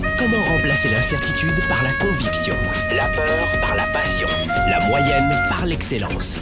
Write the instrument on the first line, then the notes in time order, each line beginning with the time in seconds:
trumpet
0.02 D#5
1.09 C#5
2.23 D#5
4.47 F5